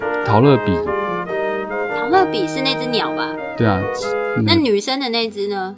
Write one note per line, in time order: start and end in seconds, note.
0.00 0.41 A#3
0.00 0.40 D4
0.00 0.21 F4
0.00 0.42 A#4
0.23 0.40 G4
0.40 0.83 G#3
0.40 0.85 D#4
0.40 1.24 G#4
0.40 0.84 C5
0.84 1.06 G3
0.84 1.28 F4
0.84 1.25 D5
1.06 1.27 F3
1.25 1.67 G3
1.25 1.88 D#4
1.25 1.68 A#4
1.25 1.68 D#5
1.67 1.88 G#3
1.67 1.88 C5
1.67 2.11 F5
1.88 2.11 A#3
1.88 2.09 D4
1.88 3.57 A#4
2.11 2.94 D#3
2.11 3.80 D#4
2.11 3.37 G5
2.94 3.37 D#4
3.37 3.59 C#4
3.37 3.56 F5
3.56 3.80 B3
3.56 4.41 B4
3.56 3.99 D#5
3.80 3.98 A#3
3.80 4.01 F#4
3.98 4.41 G#3
3.98 4.41 G#4
3.98 4.41 F5